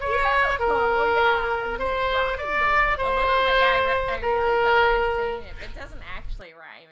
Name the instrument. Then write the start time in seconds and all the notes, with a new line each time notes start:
oboe
0.00 C#5
0.59 A#4
1.79 C5
2.37 D5
2.97 C5
4.21 A#4